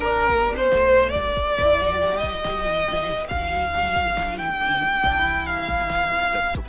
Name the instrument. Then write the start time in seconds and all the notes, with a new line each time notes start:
violin
0.00 A#4
0.57 C5
1.09 D5
2.17 D#5
3.28 F5
4.37 G5
5.46 F5